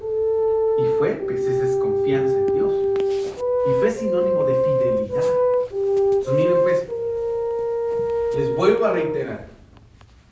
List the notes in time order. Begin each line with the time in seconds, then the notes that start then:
0.00 A4
1.18 G4
3.37 B4
3.95 C5
5.09 B4
5.70 G4
6.24 C5
6.88 A#4